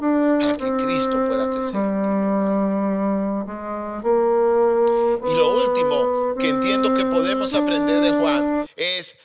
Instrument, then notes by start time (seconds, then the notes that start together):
bassoon
0.00 D4
0.58 C4
1.73 G3
3.46 G#3
4.02 A#3
5.20 B3
6.35 C4
7.50 D4